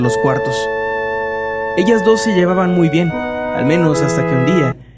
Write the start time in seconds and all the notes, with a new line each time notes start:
0.00 A3 E4 C#5 A5
2.47 F#5
3.08 B3 D#4 B4
3.91 E3 G#4 E5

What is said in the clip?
los cuartos. Ellas dos se llevaban muy bien, al menos hasta que un día,